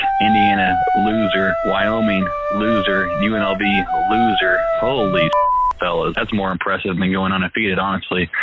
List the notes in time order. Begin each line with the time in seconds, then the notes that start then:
0.00 G5
0.55 F#5
1.10 E5
2.19 D5
3.31 E5
3.60 F#5
3.71 G5
3.86 F#5
4.40 E5
4.96 D5